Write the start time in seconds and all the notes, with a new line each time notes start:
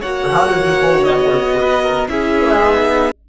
0.00 A#3 F#4 C#5 F#5
1.03 B3 D#5
1.59 B4
1.82 A#4
2.08 C#4 E4 G#4 E5
2.61 B3 D#4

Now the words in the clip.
Or how does this whole network work? Well,